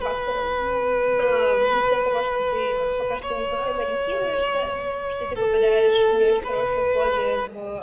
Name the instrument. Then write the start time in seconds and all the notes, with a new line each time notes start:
violin
0.00 B4
3.21 C#5
5.35 A4
6.43 B4